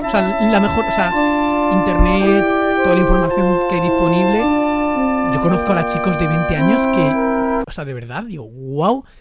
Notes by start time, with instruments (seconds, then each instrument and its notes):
0.00 tuba C#4, trombone E4, saxophone E5, oboe A5
1.10 tuba D4, trombone F4, saxophone D5
2.19 tuba E4, trombone G4, oboe G5
2.76 saxophone C5
3.28 trombone F4, tuba F4, oboe A5
3.84 tuba E4
4.37 tuba D4, saxophone D5
4.94 tuba C4
5.47 tuba A#3, oboe G5
6.56 tuba C4, trombone E4, saxophone C5
7.11 saxophone A#4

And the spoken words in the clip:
O sea, la mejor, o sea, internet, toda la información que hay disponible. Yo conozco ahora chicos de 20 años que, o sea, de verdad, digo, wow,